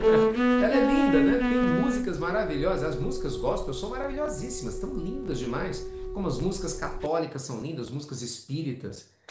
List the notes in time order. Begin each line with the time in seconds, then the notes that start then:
0.02 A3
0.35 B3
0.71 C#4
1.39 B3
2.08 F#4